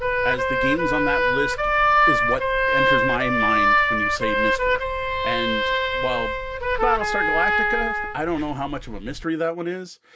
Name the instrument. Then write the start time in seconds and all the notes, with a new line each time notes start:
oboe
0.00 B4
0.37 C5
0.77 B4
1.57 D5
2.39 C5
3.18 D5
4.19 C5
4.58 B4
4.79 C5
6.60 B4
6.78 A4
6.99 G#4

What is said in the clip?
as the games on that list is what enters my mind when you say mystery. And while Battlestar Galactica, I don't know how much of a mystery that one is.